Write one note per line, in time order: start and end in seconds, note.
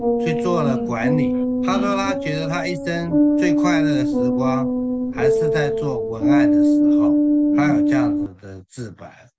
0.00 1.02 A#3
1.02 2.05 B3
2.05 3.08 C#4
3.10 4.12 D4
4.12 5.15 B3
5.17 6.19 A3
6.19 8.26 D4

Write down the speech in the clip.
去做了管理。他说他觉得他一生最快乐的时光还是在做文案的时候，他有这样子的自白。